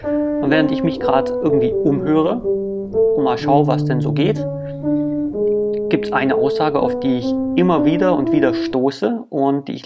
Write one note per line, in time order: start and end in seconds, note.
0.03 0.49 D4
0.49 0.97 C4
1.00 1.47 B3
1.47 1.70 A3
1.70 1.94 G3
1.94 2.43 F#3
2.43 2.91 G3
2.93 3.40 A3
3.40 4.35 D3
4.35 4.82 C#4
4.82 5.31 D4
5.33 6.27 G#3
6.27 6.76 A3
6.79 7.22 B3
7.22 7.70 C4
7.76 8.23 D4
8.23 8.72 E4